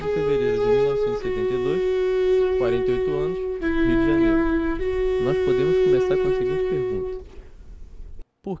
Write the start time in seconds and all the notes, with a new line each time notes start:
0.00 G#4
1.21 F#4
3.61 E4
4.79 F#4